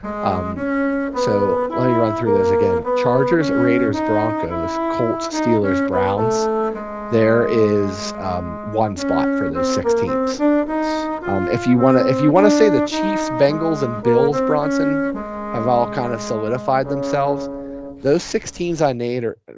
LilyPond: \new Staff \with { instrumentName = "bassoon" } { \time 4/4 \tempo 4 = 107 gis4 cis'4 b4 e'4 | ais4 b4 cis'4 dis'4 | e'4. dis'8 cis'8 b8 a4 | gis1 |
cis'4 c'8 ais8 c'8 d'8 dis'4 | f'4 c'4 d'4 dis'4 | gis4 ais8 c'8 cis'4 gis4~ | gis2 cis2 | }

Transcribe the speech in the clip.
um, so let me run through those again: Chargers, Raiders, Broncos, Colts, Steelers, Browns. There is um, one spot for those six teams. Um, if you want to, if you want to say the Chiefs, Bengals, and Bills, Bronson have all kind of solidified themselves. Those six teams I named are